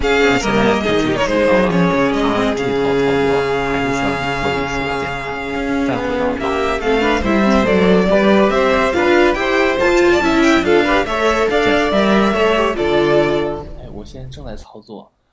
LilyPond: <<
  \new Staff \with { instrumentName = "violin" } { \time 4/4 \tempo 4 = 141 f''4 dis''4.~ dis''16 cis''16 c''4 | cis''4 dis''4 f''2~ | f''1~ | f''2. e''4 |
f''4 e''4 d''2 | e''4 f''4 g''4 a''4~ | a''8 g''8 f''4 e''4 f''4 | e''2 d''2 | }
  \new Staff \with { instrumentName = "violin" } { \time 4/4 gis'4 ais'4 gis'8 g'16 ais'16 gis'4~ | gis'1~ | gis'1~ | gis'2. g'4 |
a'8 b'8 c''2 b'4 | c''4 b'4 c''4.~ c''16 d''16 | e''4 a'8 b'8 cis''4 d''4~ | d''4 cis''4 a'2 | }
  \new Staff \with { instrumentName = "viola" } { \time 4/4 cis'4 ais4 dis'2 | cis'4. c'8 cis'2~ | cis'1~ | cis'1 |
c'8 d'8 e'8 c'8 a'4 g'4~ | g'4 f'4 g'4 f'4 | e'4 f'8 g'8 a'2 | ais'4 a'8 g'8 f'2 | }
  \new Staff \with { instrumentName = "cello" } { \time 4/4 cis'8 c'8 g4 dis4 gis8 fis8 | f8 cis8 gis4 cis2~ | cis1~ | cis4 cis'4 b4 ais4 |
a4 g4 fis4 g4 | c'4 d'4 e'4 f'4 | cis'4 d'4 a4 d'4 | g4 a4 d2 | }
>>